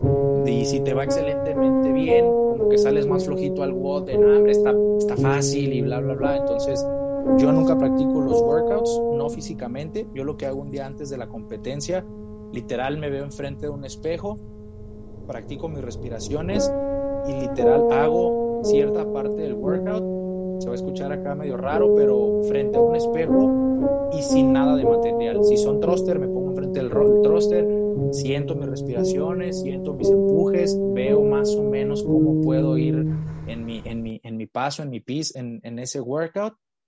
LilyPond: \new Staff \with { instrumentName = "tuba" } { \time 4/4 \tempo 4 = 58 cis4 cis'8 c'8 ais8 gis8 fis4 | gis4 cis4 cis'4 c'4 | ais4 gis2.~ | gis1 |
cis'4 ais4 gis4 fis4~ | fis4 gis4 ais8 c'8 cis'8 c'8 | ais8 gis8 fis4 gis4 cis4 | fis4 g4 gis4 dis4 | }